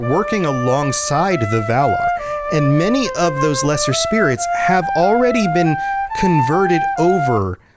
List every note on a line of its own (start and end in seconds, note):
0.01 1.29 D5
1.29 1.73 E5
1.76 2.18 F5
2.18 3.04 D5
3.04 3.69 C5
3.70 3.91 D5
3.91 4.34 E5
4.36 4.79 F5
4.80 5.02 G5
5.02 5.21 F5
5.21 5.43 E5
5.43 5.64 F5
5.64 6.08 G5
6.09 6.52 A5
6.52 6.95 G5
6.95 7.39 F5